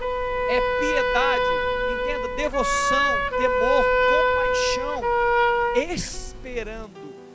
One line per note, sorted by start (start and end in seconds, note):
0.00 2.50 B4
2.52 3.31 C#5
3.31 4.98 B4
5.01 5.84 A#4